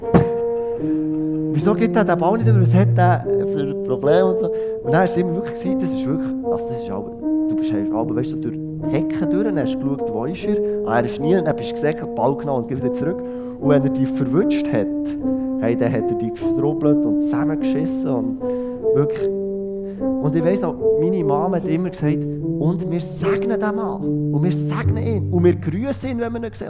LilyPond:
\new Staff \with { instrumentName = "tuba" } { \time 4/4 \tempo 4 = 75 ais4 dis4 f4 ais,4 | g4 a4 ais4 c'4 | ais4 dis'4 dis4 dis'8 d'8 | c'8 ais8 gis4 ais2 |
b4 c'4 d'4 c'4 | f'8 e'8 d'4 c'4 b8 a8 | g4 c'8 b8 a8 g8 fis8 d8 | e8 fis8 g4 d4 g,4 | }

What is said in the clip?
Wieso geht der den Ball nicht über? Was hat der für ein Problem und so? Und dann war es immer wirklich, gewesen, das ist wirklich, also das ist auch, du bist aber, weißt du, durch die Hecke durch, dann hast du geschaut, wo ist er? Ah, er ist nie, dann bist du gesagt, den Ball genommen und geht wieder zurück. Und wenn er dich verwünscht hat, hey, dann hat er dich gestrubbelt und zusammengeschissen und wirklich. Und ich weiss noch, meine Mama hat immer gesagt, und wir segnen den Mann. Und wir segnen ihn. Und wir grüßen ihn, wenn wir ihn sehen.